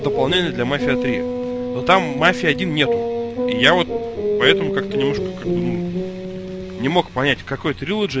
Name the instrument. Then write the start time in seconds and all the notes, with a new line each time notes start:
tuba
0.00 G#3
0.13 A#3
0.27 F#3
0.78 B3
2.84 A#3
3.35 B3
3.89 A#3
4.16 G#3
4.41 G3
4.90 G#3
5.16 F#3
5.45 F3
5.93 F#3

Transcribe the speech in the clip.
дополнений для Mafia 3. Но там Mafia 1 нету. И я вот поэтому как-то немножко, как бы, ну, не мог понять, какой трилоджи,